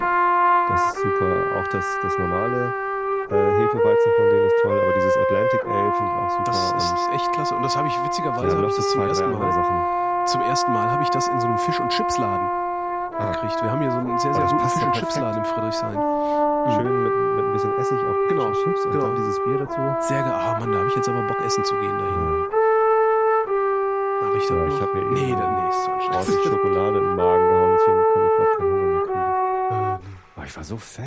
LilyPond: \new Staff \with { instrumentName = "trombone" } { \time 4/4 \tempo 4 = 64 f'4 g'2~ g'8 gis'8 | ais'4 c''4 f'2~ | f'4 g'4 f'2~ | f'2 e'4 f'4 |
e'4 d'4 g'2~ | g'4 e'4 g'2 | a'4 g'2 fis'4 | g'4 a'4. g'8 fis'4 | }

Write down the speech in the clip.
Das ist super. Auch das, das normale äh, Hefeweizen von denen ist toll, aber dieses Atlantic Ale finde ich auch super. Das ist echt klasse. Und das habe ich witzigerweise hab noch ich so das zum zwei, drei ersten Mal. Sachen. Zum ersten Mal habe ich das in so einem Fisch- und Chipsladen Ah. gekriegt. Wir haben hier so einen sehr, Oh, sehr das guten Fisch- und. Chipsladen im Friedrichshain. Schön mit, mit ein bisschen Essig auf die Genau, Chips und genau. dann dieses Bier dazu. Sehr ge Ah Mann, da habe ich jetzt aber Bock essen zu gehen dahin. Ah, Mache ich das Ja, noch? ich hab mir eben nee, da, nee, ist zu anstrengend. ordentlich Schokolade in den Magen gehauen, deswegen kann ich gerade keinen Hunger mehr kriegen. äh, nee. Aber ich war so fertig.